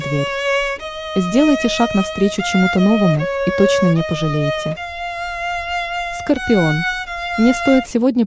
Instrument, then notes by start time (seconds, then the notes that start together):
violin
0.00 C#5
0.79 D#5
2.38 F5
2.77 D#5
3.18 C#5
3.95 D#5
4.76 F5
6.34 F#5
7.06 F5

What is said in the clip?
дверь. Сделайте шаг навстречу чему-то новому и точно не пожалеете. Скорпион. Не стоит сегодня